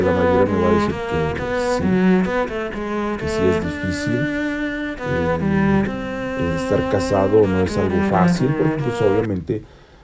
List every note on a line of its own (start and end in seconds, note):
0.02 0.47 B3
0.47 0.90 G#3
0.90 1.35 A#3
1.38 1.81 B3
1.81 2.25 F#3
2.25 2.48 B3
2.48 2.71 A3
2.74 3.19 G#3
3.19 3.62 A3
3.62 4.97 D4
4.97 5.40 B3
5.40 5.85 G3
5.86 7.43 C4
7.43 7.66 A#3
7.68 7.90 G#3
7.90 8.12 G3
8.12 8.35 F3
8.37 8.79 D#3
8.79 9.24 A#3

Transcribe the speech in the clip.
la mayoría me va a decir que sí, que sí es difícil. Eh, estar casado no es algo fácil porque pues obviamente